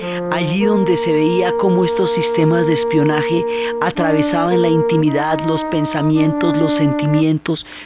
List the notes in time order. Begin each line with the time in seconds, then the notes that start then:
0.00 F3
0.59 A#3
3.94 D4
4.48 A#3
5.04 D#4
6.13 D4